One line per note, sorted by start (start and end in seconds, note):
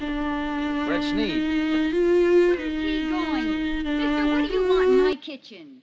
0.00 1.28 D4
1.28 1.92 D#4
1.92 2.57 F4
2.57 3.84 D#4
3.84 4.49 D4
4.49 5.13 F#4